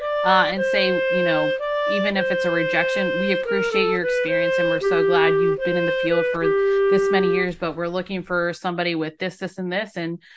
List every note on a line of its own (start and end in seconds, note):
0.00 0.53 D5
0.56 1.59 C5
1.59 2.12 D5
2.14 3.45 C5
3.45 3.71 A#4
3.71 3.98 A4
4.01 4.27 B4
4.27 4.80 C5
4.81 5.57 G4
5.57 6.09 C5
6.09 6.35 B4
6.41 7.47 G4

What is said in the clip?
uh, and say, you know, even if it's a rejection, we appreciate your experience and we're so glad you've been in the field for this many years, but we're looking for somebody with this, this, and this, and